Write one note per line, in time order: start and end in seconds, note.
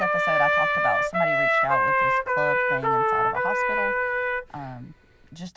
0.00 1.11 D5
1.13 1.69 E5
1.69 2.25 C5
2.26 2.82 B4
2.83 3.35 A4
3.35 4.46 B4